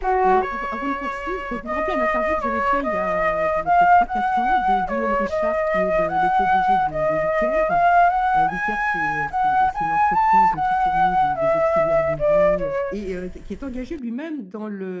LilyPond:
\new Staff \with { instrumentName = "flute" } { \time 4/4 \tempo 4 = 148 fis'4 cis''2. | dis''2 cis''4 dis''4~ | dis''4 f''4 fis''2 | cis''4 dis''2 fis''4~ |
fis''4 dis''2 f''4 | fis''4 gis''2 fis''4 | gis''4 a''4 fis''2 | e''2 d''4 cis''4 | }